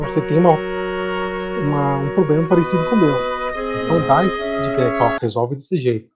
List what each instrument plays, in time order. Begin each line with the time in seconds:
0.00 bassoon F#3, clarinet F#4, oboe A#4, flute C#5
2.49 bassoon B3, oboe B4, flute D#5
3.52 bassoon C4, clarinet G#4, oboe D#5
4.38 bassoon C#4, flute E5
4.79 oboe C#5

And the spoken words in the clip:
você tem uma, uma, um problema parecido com o meu. Então Exato. dá esse feedback, ó, resolve desse jeito.